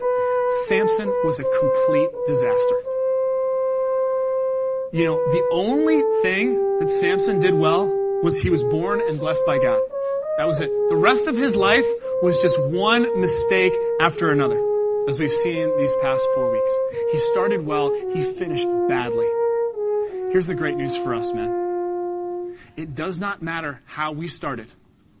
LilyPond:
\new Staff \with { instrumentName = "horn" } { \time 4/4 \tempo 4 = 85 b'4 a'8 b'8 c''4 b'4 | c''2. b'4 | a'4 g'2. | gis'8 ais'8 c''4 cis''8 dis''8 gis'4 |
ais'4 c''4 ais'2 | gis'4. ais'8 c''2 | ais'4 gis'8 fis'8 f'4 ais'4 | gis'8 fis'8 f'2. | }